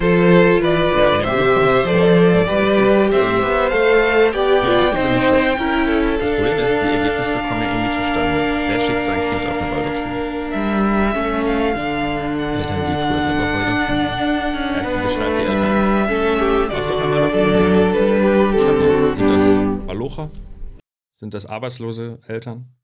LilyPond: <<
  \new Staff \with { instrumentName = "violin" } { \time 4/4 \tempo 4 = 97 c''4 d''4 e''4 d''4~ | d''4 e''4 f''4 g''4~ | g''2 f''2~ | f''1~ |
f''4 e''4. f''4. | fis''1~ | fis''4 e''2 d''4~ | d''4 b'4 a'4 g'4 | }
  \new Staff \with { instrumentName = "violin" } { \time 4/4 a'4 b'4 c''2 | b'4 c''2 d''4 | c''4 ais'8 a'2~ a'8 | ais'1~ |
ais'2 a'2~ | a'1 | b'2 a'8 g'8 fis'4 | a'4. g'4 fis'8 d'4 | }
  \new Staff \with { instrumentName = "viola" } { \time 4/4 f'2 g'4 a'4 | g'2 a'4 g'8 f'8 | dis'4 e'4 d'2~ | d'1~ |
d'2 cis'4 d'4~ | d'1~ | d'2 cis'4 d'4~ | d'2 c'4 b4 | }
  \new Staff \with { instrumentName = "cello" } { \time 4/4 f4 e8 d8 c4 f4 | g4 c'8 b8 a4 b4 | c'4 cis'4 d'2 | ais1~ |
ais4 g4 a4 d4~ | d2 d'4. cis'8 | b8 a8 g4 a4 d4 | fis4 g4 d4 g,4 | }
>>